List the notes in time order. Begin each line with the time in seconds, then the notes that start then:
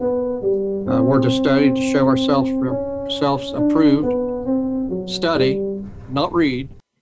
0.00 B3
0.41 G3
0.86 C4
2.68 C#4
3.56 D4
4.02 B3
4.46 C4
4.89 F#3
5.35 G3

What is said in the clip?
Uh, we're to study to show ourselves selves approved. Study, not read.